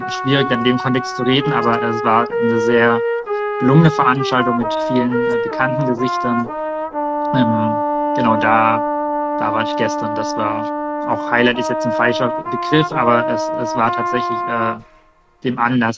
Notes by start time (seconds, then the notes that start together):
0.00 F#4
1.39 G#4
2.30 A#4
3.26 G#4
4.16 G4
4.37 F4
4.62 D#4
5.10 A#4
5.50 D#4
5.98 F4
6.47 D#4
6.92 D4
11.54 D#4
12.44 F4
12.91 D#4
13.86 F4